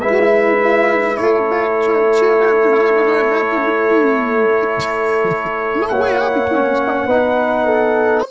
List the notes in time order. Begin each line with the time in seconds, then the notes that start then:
0.00 G#3 E4 B4 E5
1.17 A3 A4 C#5
5.88 A#3 C#5 F#5
6.50 C#4
7.06 B3 D#4 B4
7.65 A4